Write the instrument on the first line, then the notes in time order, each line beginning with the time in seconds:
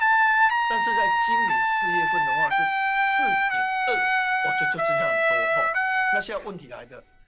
trumpet
0.00 A5
0.50 A#5
1.49 A5
2.50 G5
3.50 F#5
4.77 E5
5.74 F#5